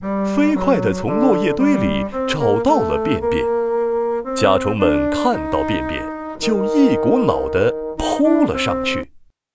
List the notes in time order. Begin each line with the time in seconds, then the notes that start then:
0.01 G3
0.54 F#3
1.05 D3
1.57 G3
2.11 C4
2.38 A#3
2.67 A3
3.20 A#3
4.23 C4
4.77 D4
5.31 D#4
6.40 D#3
7.96 D#4
8.22 D4
8.52 C4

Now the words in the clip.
飞快地从落叶堆里找到了便便。甲虫们看到便便，就一股脑地扑了上去，